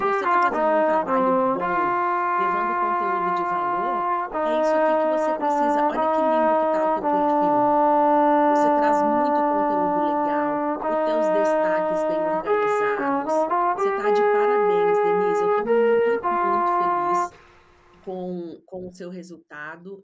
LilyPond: \new Staff \with { instrumentName = "trombone" } { \time 4/4 \tempo 4 = 111 g'8 f'8 dis'4 c'4 f'4~ | f'1 | dis'2 d'4 dis'4~ | dis'4 d'2.~ |
d'1 | dis'2. gis'4 | cis'8 dis'8 f'8 g'8 gis'2~ | gis'4 ais'4 f'2 | }